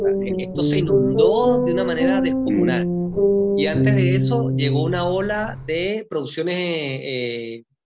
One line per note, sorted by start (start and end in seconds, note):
0.00 0.28 G3
0.28 0.54 F#3
0.54 0.83 D3
0.88 1.14 G3
1.14 1.43 A3
1.43 1.98 B3
1.98 2.55 C4
2.55 3.12 F3
3.15 3.72 G3
3.73 4.88 C3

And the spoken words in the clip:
mm. esto se inundó de una manera descomunal. Mm. Oh. Y antes de eso llegó una ola de producciones eh,